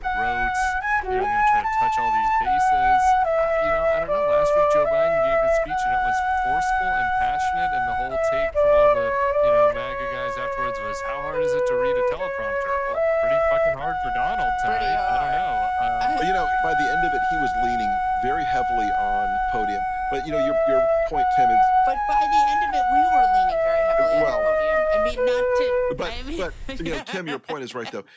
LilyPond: \new Staff \with { instrumentName = "flute" } { \time 4/4 \tempo 4 = 74 fis''4 gis''16 fis'16 gis''8 a''4 fis''4 | e''4 d''4 e''4 fis''4~ | fis''2 e''8 d''8 cis''8 d''8 | cis''2 b'4 cis''4 |
e''4 fis''2.~ | fis''1~ | fis''4 e''4 fis''4 gis''4 | fis''4 e''4 dis''4 b'4 | }